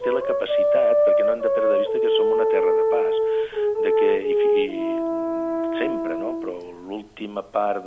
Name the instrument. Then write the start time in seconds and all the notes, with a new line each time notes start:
horn
0.00 B4
0.20 C#5
0.47 D5
1.39 C#5
1.85 A4
3.52 G#4
3.74 A4
4.21 G#4
4.67 E4